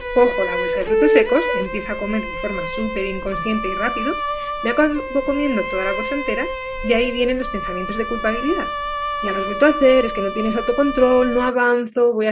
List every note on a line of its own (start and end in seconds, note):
0.00 0.82 B4
0.86 1.26 A4
1.26 1.65 B4
1.65 3.29 C5
3.30 4.95 D5
4.95 7.40 C5
7.40 11.50 D5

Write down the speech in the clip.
cojo la bolsa de frutos secos, empiezo a comer de forma súper inconsciente y rápido, me acabo comiendo toda la bolsa entera y ahí vienen los pensamientos de culpabilidad. Ya lo has vuelto a hacer, es que no tienes autocontrol, no avanzo, voy a